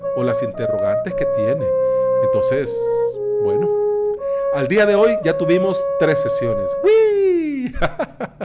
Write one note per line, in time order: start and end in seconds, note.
0.00 0.52 C#5
0.53 1.06 D#5
1.07 1.57 C#5
1.57 2.62 C5
2.63 3.13 A#4
3.13 4.17 G#4
4.17 4.69 C#5
4.73 5.22 D#5
5.22 6.90 C#5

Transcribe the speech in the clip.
o las interrogantes que tiene. Entonces, bueno, al día de hoy ya tuvimos tres sesiones. ¡Wii!